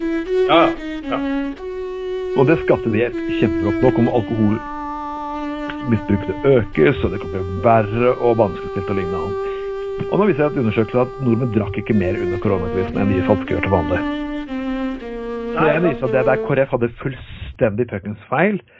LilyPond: \new Staff \with { instrumentName = "viola" } { \time 4/4 \tempo 4 = 116 e'8 fis'8 e'8 dis'8 cis'4 fis'4~ | fis'2 e'2 | d'1~ | d'4 g'2.~ |
g'1~ | g'2. f'4 | ais4 c'4 d'2 | c'4 ais2 a4 | }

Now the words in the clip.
Ja, ja. Og det skapte de et kjempebråk. Nå kommer alkoholmisbruket til å økes, og det å bli verre og vanskeligstilt og lignende. Og nå viser jeg at undersøkelser at nordmenn drakk ikke mer under koronakrisen enn de faktisk gjør til vanlig. Så jeg viser at det der KrF hadde fullstendig fuckings feil.